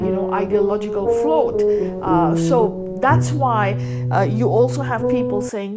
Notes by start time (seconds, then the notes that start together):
0.00 F#3
0.50 G#3
1.04 A#3
1.52 G#3
1.78 F#3
2.06 E3
2.57 F#3
3.09 B2
4.99 B3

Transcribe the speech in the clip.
you know, ideological float. Uh, so that's why uh, you also have people saying,